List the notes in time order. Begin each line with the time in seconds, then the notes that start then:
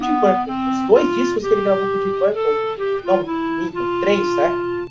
0.00 B3
0.47 C4
0.92 F4
1.41 G4
2.33 A4
2.77 G4
3.03 F4
3.24 E4
3.73 F4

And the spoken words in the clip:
Deep Purple. Os dois discos que ele gravou com o Deep Purple, não, minto, três, né?